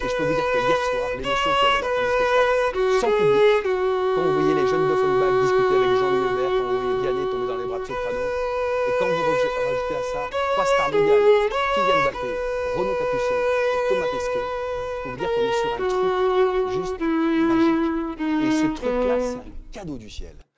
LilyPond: \new Staff \with { instrumentName = "violin" } { \time 4/4 \tempo 4 = 99 b'2 cis''4 b'4~ | b'8 fis'8 gis'4 fis'2~ | fis'1~ | fis'4 b'2.~ |
b'4 cis''4 gis'4 cis''4 | b'1~ | b'4 ais'4 fis'2 | e'2 dis'4 b4 | }